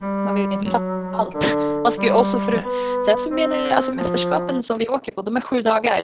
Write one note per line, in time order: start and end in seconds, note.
0.01 0.64 G3
0.64 1.29 F#3
1.33 1.96 D3
1.96 2.62 G3
2.62 3.28 B3
3.29 3.95 C4
3.96 4.61 F3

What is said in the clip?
Man vill inte mm. tappa allt. Man ska ju också för, sen så menar jag, alltså mästerskapen som vi åker på, de är sju dagar.